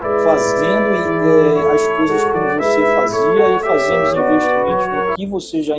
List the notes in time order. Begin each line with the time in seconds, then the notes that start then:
0.00 G#3 E4 B4 D5
1.01 E3 G#4
1.55 A3 A4 C#5
2.07 G#3 F#4
2.34 F#3 D5
2.58 G#3 E4 B4 E5
3.11 A3 A4 C#5
3.35 F#4
3.62 G4 C#5 E5
3.89 A#3
4.14 B3 F#4 D5
4.38 B4
4.67 F#3 C#5
4.93 A#4
5.07 E4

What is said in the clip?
Fazendo é, as coisas como você fazia e fazendo os investimentos no que você já